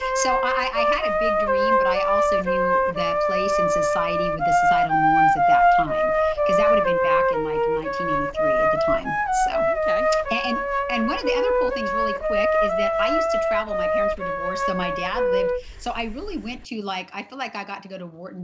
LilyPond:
\new Staff \with { instrumentName = "flute" } { \time 4/4 \tempo 4 = 123 c''4. d''8 dis''4 c''4 | d''4 c''4 d''2~ | d''4 f''4 g''4 f''4 | dis''4 d''4 c''4 ais'4 |
cis''4 dis''4 e''8 gis''8 fis''8 e''8 | dis''4 cis''2 b'4 | cis''4 dis''4 e''2 | dis''4 cis''2 b'4 | }